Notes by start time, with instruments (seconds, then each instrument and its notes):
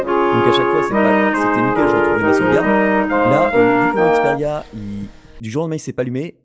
0.00 bassoon C#3, clarinet F4, saxophone G#4
0.06 trumpet C#5
0.90 bassoon G3, clarinet D#4, saxophone A#4, trumpet D#5
1.32 bassoon G#3, saxophone G#4, trumpet C5
1.74 bassoon D3, clarinet F4, trumpet A#4
2.18 bassoon D#3, clarinet D#4, saxophone G4
2.39 bassoon F3, saxophone G#4
2.61 bassoon G3, saxophone A#4, trumpet D#5
3.09 bassoon G#3, saxophone C5, trumpet F5
3.51 bassoon A#3, clarinet D4, saxophone A#4
3.95 bassoon D#3, clarinet A#3, trumpet G5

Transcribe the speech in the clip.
Donc à chaque fois, c'est pas, c'était nickel, je retrouvais ma sauvegarde. Là, euh, vu que mon Xperia, il, du jour au lendemain, il s'est pas allumé,